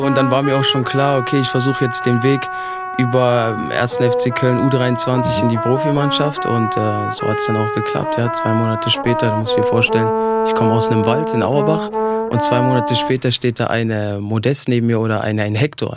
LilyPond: \new Staff \with { instrumentName = "trombone" } { \time 4/4 \tempo 4 = 146 cis'4 gis'4 fis'2~ | fis'1~ | fis'4. b4 e'4.~ | e'8 dis'4 e'8 dis'8 cis'4 fis'8~ |
fis'4. gis'2 dis'8 | e'4.~ e'16 cis'16 dis'4 b4 | a1 | gis4 a4 d'2 | }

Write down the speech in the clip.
Und dann war mir auch schon klar, okay, ich versuche jetzt den Weg über 1. FC Köln U23 mhm. in die Profimannschaft und äh, so hat es dann auch geklappt. Ja, zwei Monate später, da muss ich dir vorstellen, ich komme aus einem Wald in Auerbach und zwei Monate später steht da eine Modest neben mir oder eine ein Hector.